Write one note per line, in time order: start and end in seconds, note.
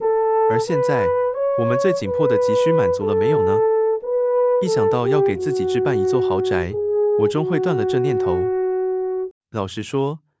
0.01 0.67 A4
0.67 1.34 B4
1.34 2.00 C#5
2.05 3.00 B4
3.00 4.00 A4
4.02 4.65 B4
4.65 4.98 A4
5.02 5.33 G4
5.33 6.67 F#4
6.69 7.34 G#4
7.34 9.31 F#4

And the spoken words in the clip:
而现在，我们最紧迫的急需满足了没有呢？一想到要给自己置办一座豪宅，我终会断了这念头。老实说，